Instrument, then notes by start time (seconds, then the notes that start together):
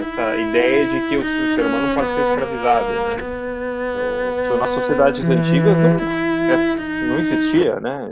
cello
0.00 E4
1.21 D#4
1.59 C#4
1.99 B3
2.38 A#3
3.20 B3
5.21 E3
5.98 E4
6.77 D#4